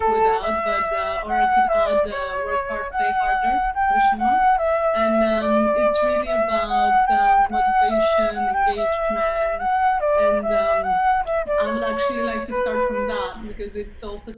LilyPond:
\new Staff \with { instrumentName = "flute" } { \time 4/4 \tempo 4 = 144 a'4 e''2 fis''4 | e''8 d''8 cis''2 fis''4~ | fis''4 g''4 fis''4 e''4~ | e''4 d''2 e''4 |
fis''4 g''4 fis''4 e''4 | fis''8 g''8 e''2 fis''4 | d''4 e''4 fis''4 e''8 d''8 | cis''2 b'2 | }